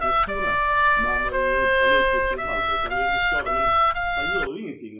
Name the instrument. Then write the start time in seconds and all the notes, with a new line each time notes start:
oboe
0.00 E5
0.28 D5
1.32 C5
2.37 E5
2.89 F5
3.45 E5
3.94 F5